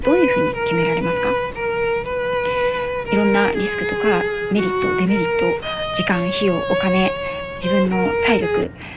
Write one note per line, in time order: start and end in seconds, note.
0.02 0.53 B4
0.53 1.01 A#4
1.01 1.52 B4
1.54 2.04 A#4
2.04 3.05 B4
3.05 3.54 A#4
3.54 4.55 G#4
4.56 5.07 F#4
5.08 5.59 A#4
5.62 6.10 D#5
6.10 7.62 C#5
7.62 7.87 C5
7.91 8.41 A#4
8.41 8.64 G#4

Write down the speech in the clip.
どういうふうに決められますか？いろんなリスクとかメリットデメリット時間費用お金自分の体力